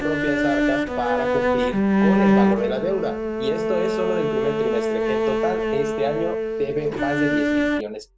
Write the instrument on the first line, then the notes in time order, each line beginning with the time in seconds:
cello
0.00 D4
0.87 B3
1.72 G3
2.57 A3
6.97 D4